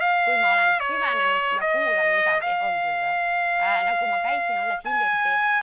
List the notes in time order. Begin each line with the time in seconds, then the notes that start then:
0.00 F5
0.79 C#5
1.60 D#5
2.41 F5
4.84 G#5